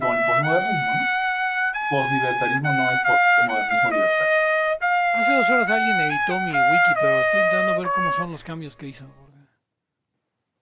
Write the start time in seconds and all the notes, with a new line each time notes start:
0.00 E5
0.43 F#5
1.73 G#5
2.63 F#5
3.04 F5
3.48 F#5
3.70 F5
3.91 D#5
4.81 F5
5.67 F#5
6.09 G#5
6.30 F#5
6.53 F5
6.95 D#5
7.84 C#5